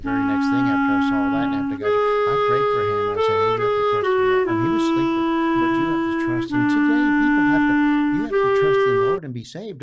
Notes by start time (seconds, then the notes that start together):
0.03 C#4
1.81 G#4
3.15 A4
3.58 G#4
4.03 F#4
4.45 E4
6.49 D4
8.29 G4